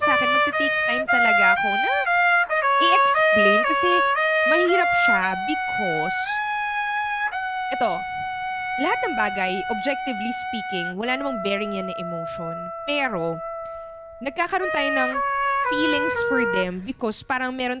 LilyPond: \new Staff \with { instrumentName = "trumpet" } { \time 4/4 \tempo 4 = 115 d''4 dis''4 f''4 g''4 | f''8. dis''16 cis''4 dis''4 cis''4 | dis''4 f''4 fis''2 | gis''2 fis''2~ |
fis''1~ | fis''4 e''2.~ | e''1 | dis''4 cis''4 b'4 ais'4 | }